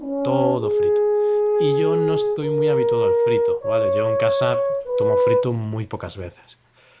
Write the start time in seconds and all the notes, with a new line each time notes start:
0.00 C#4
0.58 G#4
2.41 A#4
3.61 C#5
4.85 B4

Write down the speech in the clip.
todo frito. Y yo no estoy muy habituado al frito, ¿vale? Yo en casa tomo frito muy pocas veces.